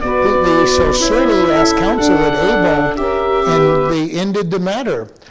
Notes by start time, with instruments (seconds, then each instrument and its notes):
0.00 tuba B3, viola F#4, saxophone B4, oboe D5
0.98 tuba C#4, viola E4, oboe E5
1.50 saxophone A4
1.96 viola D4, tuba D4, oboe F#5
2.95 tuba C#4, viola G4, saxophone A#4, oboe E5
3.44 tuba B3, saxophone B4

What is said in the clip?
They shall surely ask counsel at Abel. And they ended the matter.